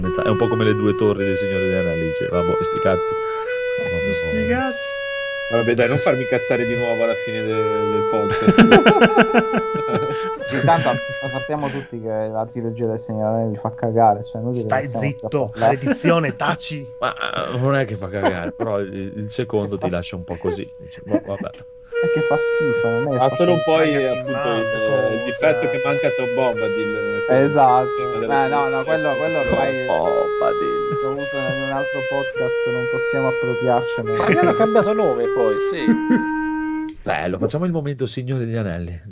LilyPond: \new Staff \with { instrumentName = "clarinet" } { \time 4/4 \tempo 4 = 52 fis'4 b'4 a'4 b'4 | cis''4 b'4. a'4.~ | a'4 cis''4 b'2~ | b'1~ |
b'2. ais'4 | dis''4 cis''4 b'4 ais'4 | gis'8 ais'8 c''4 gis'4 cis''8 c''8 | ais'4. gis'4 g'8 dis'4 | }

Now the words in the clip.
metà. È un po' come le due torri dei Signori dei Anelli, dice, vabbè, sti cazzi. Proprio- Sti cazzi. Vabbè, dai, non farmi incazzare di nuovo alla fine de- del podcast. Sì, tanto lo sappiamo tutti che la trilogia del Signore li fa cagare. Cioè, Stai zitto, a maledizione, taci. Ma eh, non è che fa cagare, però il, il secondo ti lascia un po' così. Dici, boh, vabbè. È che fa schifo, non è che Ha fa solo un po' il, Cagati in appunto, il, il difetto che manca Tom Bombadil. Esatto. tema della Eh, no, no, quello, quello ormai Oh, Badil. lo uso in un altro podcast, non possiamo appropriarcene. Ma gli hanno cambiato nome poi, sì. Bello, facciamo il momento Signore degli Anelli.